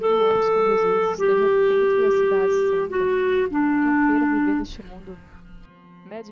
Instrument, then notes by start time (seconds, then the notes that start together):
clarinet
0.00 A4
1.18 G4
2.90 F#4
3.50 D4